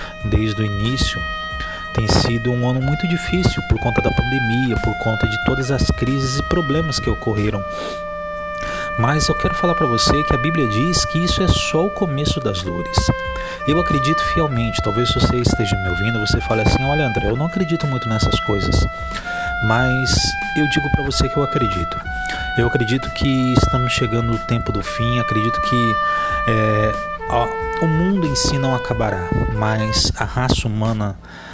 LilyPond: \new Staff \with { instrumentName = "oboe" } { \time 4/4 \tempo 4 = 64 dis''2. f''4 | g''4 f''4 dis''2 | d''1~ | d''4. c''4 d''4 e''8~ |
e''8 f''4 g''4 e''4.~ | e''8 f''4 g''4 e''4 fis''8~ | fis''8 e''2 d''4.~ | d''4 a'4 b'4 a'8 b'16 c''16 | }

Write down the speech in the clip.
desde o início, tem sido um ano muito difícil por conta da pandemia, por conta de todas as crises e problemas que ocorreram mas eu quero falar para você que a Bíblia diz que isso é só o começo das dores. Eu acredito fielmente, talvez você esteja me ouvindo, você fale assim: "Olha, André, eu não acredito muito nessas coisas". Mas eu digo para você que eu acredito. Eu acredito que estamos chegando no tempo do fim, acredito que é, ó, o mundo em si não acabará, mas a raça humana